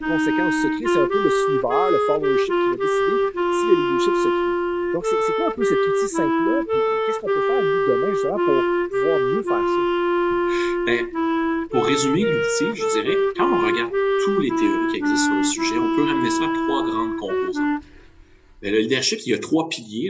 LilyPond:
\new Staff \with { instrumentName = "clarinet" } { \time 4/4 \tempo 4 = 108 dis'4. f'8 g'4 gis'4 | g'8 f'8 g'4 f'2~ | f'4 a'4 g'4 e'4 | a'4 g'2 f'4 |
g'4 f'2. | e'4 a'4 ais'4 a'8 g'8 | f'4 g'4 e'4 d'4 | e'2. fis'8 d'8 | }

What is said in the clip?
conséquence se crée. C'est un peu le suiveur, le followership qui va décider si le leadership se crée. Donc, c'est quoi un peu cet outil simple-là? Puis qu'est-ce qu'on peut faire, nous, demain, justement, pour pouvoir mieux faire ça? Bien, pour résumer l'outil, je dirais, quand on regarde toutes les théories qui existent sur le sujet, on peut ramener ça à trois grandes composantes. Mais le leadership, il y a trois piliers.